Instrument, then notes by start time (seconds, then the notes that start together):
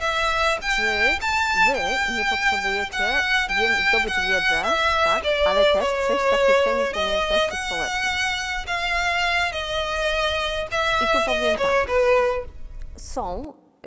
violin
0.00 E5
0.61 G5
1.21 A5
1.74 G5
2.92 F#5
3.48 G5
4.07 F#5
4.63 E5
5.23 D5
5.80 C#5
6.93 D#5
7.50 F#5
8.66 F5
9.52 D#5
10.71 E5
11.27 D#5
11.57 C#5
11.87 B4